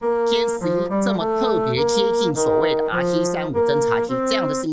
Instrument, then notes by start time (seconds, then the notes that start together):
bassoon
0.01 A#3
0.60 F3
0.89 G3
1.18 A3
1.75 A#3
2.34 D#3
2.91 F3
3.53 A#3
4.08 C4